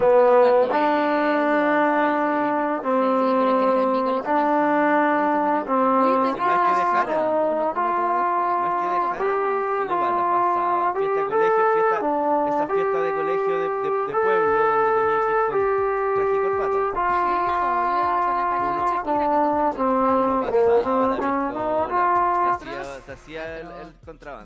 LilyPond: \new Staff \with { instrumentName = "trombone" } { \time 4/4 \tempo 4 = 85 b4 d'2. | c'2 d'2 | c'4 f'4 dis'4 f'4~ | f'4 g'4 f'4. g'8 |
a'4 d'4 g'2 | a'2 g'2 | f'2. d'4 | c'4 ais8 c'8 cis'8 dis'8 f'4 | }